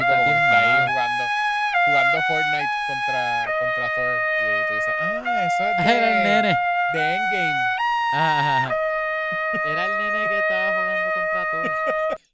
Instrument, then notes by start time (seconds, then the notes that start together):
trumpet
0.00 F5
0.87 G#5
1.73 F5
2.16 F#5
2.58 G#5
3.46 D#5
5.25 F5
6.95 F#5
7.78 A#5
8.68 D#5